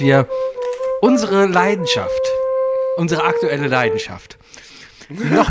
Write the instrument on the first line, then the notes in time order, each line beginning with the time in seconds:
horn
0.00 B4
0.28 C5
0.54 B4
0.76 C5
1.04 D5
1.26 G4
1.54 A4
1.78 B4
2.02 C5
3.06 A#4
3.57 A4
3.72 A#4
3.81 A4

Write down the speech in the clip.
wir unsere Leidenschaft, unsere aktuelle Leidenschaft, noch